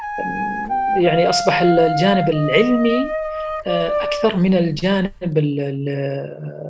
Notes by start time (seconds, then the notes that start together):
0.00 G#5
0.68 G5
1.02 F5
2.31 D#5
3.64 D5